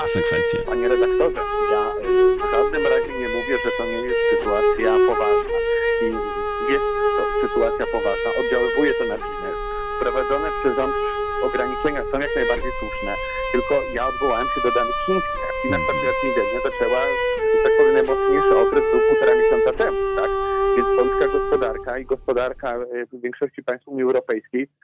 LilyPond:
\new Staff \with { instrumentName = "viola" } { \time 4/4 \tempo 4 = 88 ais'4 fis'4 gis'4 fis'8 gis'8 | ais'8 b'4. ais'8 gis'8 fis'8 gis'8 | ais'4 gis'2~ gis'8 ais'8~ | ais'4. gis'2~ gis'8~ |
gis'2 ais'8 c''4.~ | c''8 d''2 c''4.~ | c''8 b'4 a'4 g'4 a'8~ | a'4 g'2. | }